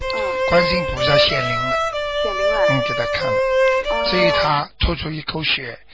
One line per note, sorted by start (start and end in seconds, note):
0.01 0.96 C5
0.96 1.28 D5
1.28 1.92 E5
1.92 3.19 D5
3.19 3.83 C5
3.84 4.47 D5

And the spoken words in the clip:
嗯。观世音菩萨显灵了。显灵了。嗯，给他看了。哦。至于他吐出一口血，